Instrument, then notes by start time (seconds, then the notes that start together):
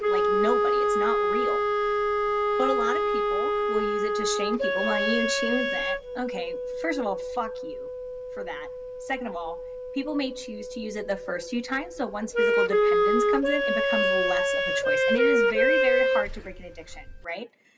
clarinet
0.00 G#4
4.59 C#5
5.99 B4
12.33 A#4
12.69 G#4
13.42 C#5
14.84 C5
15.17 A#4
15.54 C5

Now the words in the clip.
Like nobody. It's not real. But a lot of people will use it to shame people. Why you choose it? Okay, first of all, fuck you for that. Second of all, People may choose to use it the first few times, so once physical dependence comes in, it becomes less of a choice. And it is very, very hard to break an addiction, right?